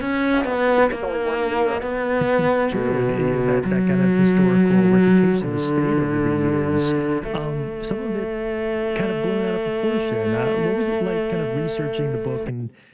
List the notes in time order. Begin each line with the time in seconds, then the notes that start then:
0.00 C#4
0.44 B3
0.91 A#3
1.81 B3
2.72 B2
3.64 F#3
5.40 D3
7.24 A3